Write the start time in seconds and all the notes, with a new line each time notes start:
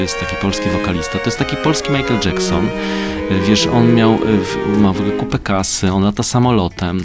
0.00 A#3 A#4 G5
0.06 C#5
0.48 G#3 D#4 C5 G#5
0.91 A#3 A#4 C#5 F#5
1.36 C4 G#4 D#5
1.80 C#4 C#5 F5
2.02 B4
2.24 F#3 F#4 A#4 D#5
2.47 F4
2.71 G3 D#4
3.14 G#3 B4
3.37 G4
3.58 E3 E4 G#4
4.02 C#3 A#4
4.46 D#3 D#4 G4
4.69 C#4
4.91 G#2 C4 D#4 G#4